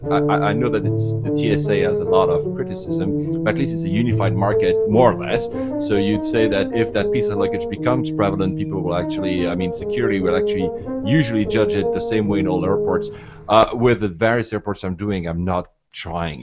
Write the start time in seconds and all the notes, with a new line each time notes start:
0.02 D3
0.82 A2
1.24 D3
1.63 G#3
2.05 A3
2.43 F#3
2.86 E3
3.04 D3
3.23 E3
4.08 A2
4.49 A3
4.91 F3
5.29 A#3
5.53 C4
5.70 D4
5.93 A#3
6.12 D#4
6.35 D4
6.54 C4
6.71 A#3
6.97 G#3
7.35 A#3
7.75 D#3
8.98 D#4
9.16 D4
9.37 C4
9.58 A#3
9.79 G#3
9.99 G3
10.20 G#3
10.59 A#3
10.85 C4
11.03 C#4
11.45 G#3
11.81 A#3
12.24 D#3
12.65 G#3